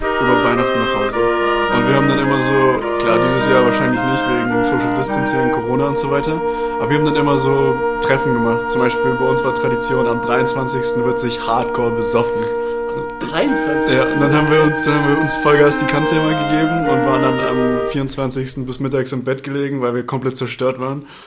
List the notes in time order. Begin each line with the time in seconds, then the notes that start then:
0.00 D#4 G4 A#4 D#5
0.25 D4
0.56 C4 C5
1.12 A#3 F4 A#4 D5
1.39 G#3
1.67 G3 D#4 D#5
2.21 G#3 G#4 C5
2.79 F4 A#4 D5
3.07 F3
3.36 G3 D#4 D#5
3.92 G#3 C5 F5
4.46 A#3 D4 A#4
4.78 G#3
5.05 G3 D#4 G5
5.32 D#3
5.59 A#3 D4 F5
13.46 D#3 D#4 G5
15.12 D#4
15.43 D4
15.69 C4 C5
16.00 A#3
16.25 G#3 F5
16.79 A#3 D4 A#4
17.10 D#5
17.38 D#3 G4